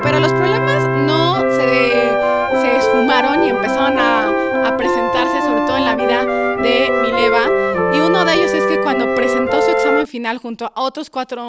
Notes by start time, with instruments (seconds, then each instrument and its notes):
0.00 tuba C3, trombone E4, horn G4, trumpet C5
1.32 tuba C4, trombone G4, horn C5, trumpet E5
1.89 tuba B3, horn D5, trumpet G5
2.21 trombone F4
2.46 tuba C4, trombone E4, horn C5
2.80 tuba A3
3.05 tuba B3, trombone D4, horn D5
3.35 tuba G3, horn B4
3.54 trombone G4
3.65 tuba C4, trombone E4, horn C5
3.94 tuba D4, trombone F4
4.21 tuba E4, trombone G4
4.51 tuba C4, trombone E4
4.80 tuba F4, trombone F4, trumpet A5
5.13 tuba E4
5.39 tuba D4, horn D5
5.69 tuba C4
5.97 tuba B3, trombone G4, trumpet G5
6.27 trumpet F5
6.57 tuba C4, horn C5, trumpet E5
6.85 tuba B3
7.10 trombone F4, trumpet F5
7.17 tuba A3
7.43 tuba G3, trombone G4, trumpet E5
7.73 tuba F3, trombone A4, trumpet D5
8.31 tuba G3, trombone G4, horn B4
8.87 tuba C4, horn C5, trumpet E5
9.16 tuba B3
9.46 tuba A3, trombone A4, trumpet F5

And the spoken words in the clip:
Pero los problemas no se, se esfumaron y empezaron a, a presentarse, sobre todo en la vida de Mileva. Y uno de ellos es que cuando presentó su examen final junto a otros cuatro